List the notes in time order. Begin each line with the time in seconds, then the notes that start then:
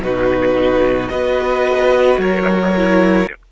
0.00 B2 D#4 F#4 B4
1.08 B3 F#4 B4 D#5
2.17 F#3 A#4 C#5
2.75 E4